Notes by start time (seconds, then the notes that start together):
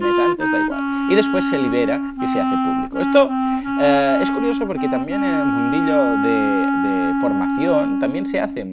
0.00 F4
0.36 D#4
0.69 C#4
2.16 C4
2.90 C#4
3.25 C4
3.61 C#4
4.73 C4
5.05 C#4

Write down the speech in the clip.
mes antes, da igual. Y después se libera y se hace público. Esto eh, es curioso porque también en el mundillo de, formación también se hace en